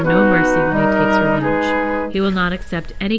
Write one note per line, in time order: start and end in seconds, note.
0.00 0.70 B2
0.00 2.12 D#4
0.00 0.74 F#4
0.00 0.71 B4
0.71 1.40 G3
0.71 1.41 A#4
0.71 1.41 D#5
1.41 2.12 G#3
1.41 2.10 G#4
1.41 2.12 B4